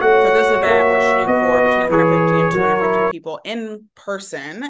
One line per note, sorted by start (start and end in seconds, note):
0.00 0.62 A3
0.00 1.88 F#4
0.00 1.28 C#5
0.00 0.62 F#5
0.62 1.26 A#3
0.62 1.25 E5
1.26 1.88 B3
1.26 2.53 B4
1.26 1.89 D#5
1.88 2.51 E3
1.88 2.53 G#4
1.88 3.11 C#5
2.52 3.11 F#3
2.52 2.80 F#4
2.52 3.11 A#4
2.80 3.11 E4